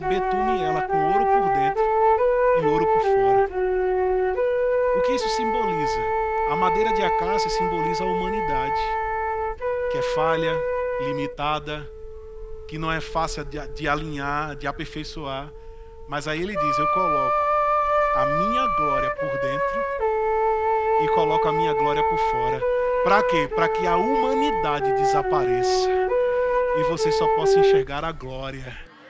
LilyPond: \new Staff \with { instrumentName = "flute" } { \time 4/4 \tempo 4 = 69 fis'4 g'4 a'8 b'8 a'8 g'8 | fis'4 b'4 a'2~ | a'2. b'4~ | b'4 a'2.~ |
a'2. d''4~ | d''2 cis''4 a'4~ | a'2 b'4 a'4~ | a'8 g'8 fis'4 b'4 a'8 g'8 | }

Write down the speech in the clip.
betume ela com ouro por dentro e ouro por fora. O que isso simboliza? A madeira de acácia simboliza a humanidade, que é falha, limitada, que não é fácil de, de alinhar, de aperfeiçoar. Mas aí ele diz: Eu coloco a minha glória por dentro e coloco a minha glória por fora. Para quê? Para que a humanidade desapareça e você só possa enxergar a glória.